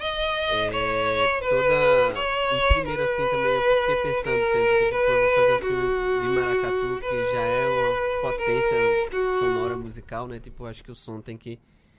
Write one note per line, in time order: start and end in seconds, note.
0.00 0.70 D#5
0.72 1.41 C#5
1.41 2.11 B4
2.15 2.84 C#5
2.84 4.23 B4
4.24 4.91 A#4
4.91 5.61 B4
5.61 7.01 F#4
7.01 8.38 B4
8.38 9.07 A#4
9.12 9.81 F#4